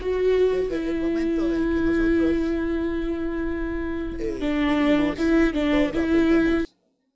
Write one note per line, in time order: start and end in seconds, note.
0.00 0.70 F#4
0.70 4.40 E4
4.40 5.14 D4
5.18 5.53 E4
5.53 5.90 D4
5.94 6.65 E4